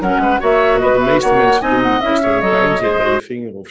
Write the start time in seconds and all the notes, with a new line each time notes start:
0.00 F#3 C#4 A#4 F#5
0.18 G#3 B4
0.39 A#3 F#4 C#5 E5
0.78 B3 B4 D#5
0.99 E5
1.20 A#3 C#5 F#5
1.60 C4 D#4 D#5 G#5
1.82 F#5
2.01 C#4 E4 E5
2.22 G#4 C#5
2.41 F#3 A4 D#5
2.80 G#3 G#4 C5
3.01 F#4